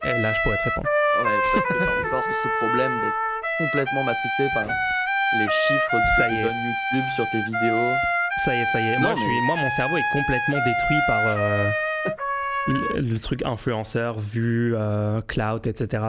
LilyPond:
\new Staff \with { instrumentName = "trumpet" } { \time 4/4 \tempo 4 = 148 e''2 d''4 c''4 | b'4 a'2.~ | a'8 e''4 g''2 fis''8~ | fis''8 g''4 dis''4 f''4 g''8~ |
g''2~ g''8 f''4.~ | f''8 g''2 ais''4 gis''8~ | gis''2 f''2 | dis''2 cis''2 | }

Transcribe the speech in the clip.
Et là, je pourrais te répondre. Ouais, parce que t'as encore ce problème d'être complètement matrixé par les chiffres que Ça te donne YouTube sur tes vidéos. Ça y est, ça y est. Non, moi, je suis, moi, mon cerveau est complètement détruit par euh, le, le truc influenceur, vue, euh, cloud, etc.